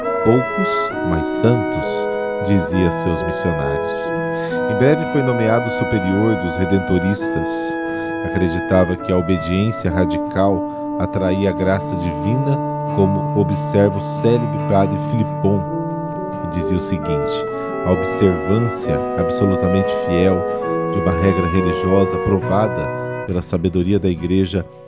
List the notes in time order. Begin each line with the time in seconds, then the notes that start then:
0.00 C#4 E4 A#4 E5
0.46 G#4
0.89 D#4 F#4 F#5
1.80 G#3 B4
2.69 E3 E4 G#5
3.18 F#3
3.59 G#3
4.04 E3
4.49 B3 D#4 F#5
7.17 E4 G#5
8.96 C#4 A4 E5
9.85 D4 F#5
11.64 D3
15.67 E3
16.15 F#3
16.58 G3
17.01 A3 E5
17.50 C#4
17.69 G4
17.90 A#3 F#4
18.82 B3 D#5
19.72 G#3 G#4
20.60 E3 C#5
21.51 F#3 A#3 F#4
22.40 B2 D#4 B4